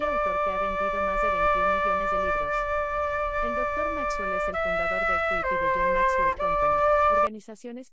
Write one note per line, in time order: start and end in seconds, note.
0.00 4.52 D5
4.52 5.43 E5
5.43 6.33 C5
6.38 7.27 D5